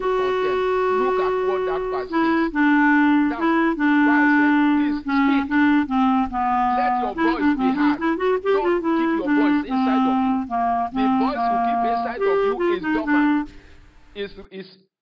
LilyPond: \new Staff \with { instrumentName = "clarinet" } { \time 4/4 \tempo 4 = 143 fis'1~ | fis'4 e'4 d'2 | e'4 d'2. | cis'4 d'4 c'4 b4~ |
b4 e'8 d'8 c'8 d'8 e'8 fis'8 | g'8 f'8 e'4 d'4 c'4~ | c'4 ais4 c'4 ais4~ | ais4 g'4 f'8 dis'8 d'4 | }